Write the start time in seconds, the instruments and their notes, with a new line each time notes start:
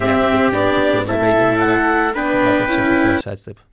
0.00 bassoon C4, viola C4, trumpet G4, clarinet E5
0.51 bassoon B3, viola D4, clarinet D5
1.06 bassoon A3, viola E4, trumpet A4, clarinet E5
1.59 clarinet F#5
2.14 bassoon B3, viola D4, trumpet B4, clarinet G5
2.67 bassoon C#4, viola E4